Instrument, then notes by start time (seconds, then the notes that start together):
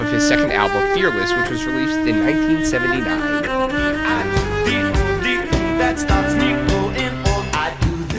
cello
0.00 D4
0.48 G4
0.98 F4
1.48 D#4
2.71 F4
2.97 D#4
3.19 D4
3.46 C4
3.70 D4
3.94 D#4
4.19 G4
4.43 G#4
4.69 D4
4.95 G4
5.19 F4
5.45 E4
5.95 D4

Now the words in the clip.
of his second album, Fearless, which was released in 1979. Me, I do the only thing that stops me going all I do